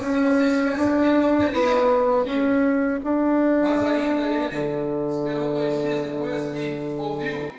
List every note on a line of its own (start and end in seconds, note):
0.00 0.75 C#4
0.76 1.51 D4
1.53 2.25 B3
2.25 3.00 C#4
3.03 4.51 D4
4.51 7.50 D3